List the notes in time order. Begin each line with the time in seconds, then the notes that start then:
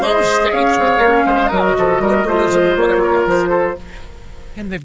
0.00 G#3 G#4 C5 D#5
0.52 C#4 C#5 F5
0.79 C4
0.98 A#3 C#4
1.25 G#3 C5
1.50 F#3 F#4 A#4 D#5
1.78 F3 A4
1.99 G3 A#4
2.26 A3 F4 C5
2.50 F3
2.76 A#3 C#5
3.02 A#4
3.26 F3 C5
3.49 A4